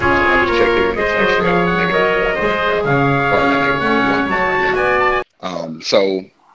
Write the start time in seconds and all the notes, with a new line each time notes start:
0.00 C#4 F4 G#4 C#5
0.24 C4
0.46 A#3 A#4
0.95 G#3 G#4 C5 D#5
1.19 F#3
1.41 F3 C#5 F5
1.66 F#5
1.89 F#3 A#4 D#5
2.34 G#4 C5
2.41 G#3
2.84 C#3 C#5 F5
3.36 C#4
3.79 A3 C#4 F#5
4.05 G#3
4.26 F#3 F#4 A5
4.75 B3 D5 G#5
4.99 A5
5.11 G#5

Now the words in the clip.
Um, I just checked it, and it's actually at negative one right now, or not negative one, but one point right now. Um, so